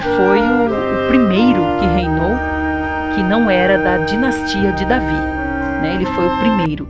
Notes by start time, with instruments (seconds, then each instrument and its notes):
0.00 bassoon A#3, clarinet D4, oboe A#4, flute G5
0.35 flute F5
0.65 bassoon C4, clarinet G4, oboe C5, flute D#5
1.32 bassoon D4, clarinet F4, oboe A#4, flute F5
2.02 clarinet D#4, bassoon D#4, flute G5
3.33 bassoon D#3
4.70 bassoon D#4
5.35 bassoon C#4
6.01 bassoon C4, oboe C5, flute A5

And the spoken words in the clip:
foi o, o primeiro que reinou que não era da dinastia de Davi. Né? Ele foi o primeiro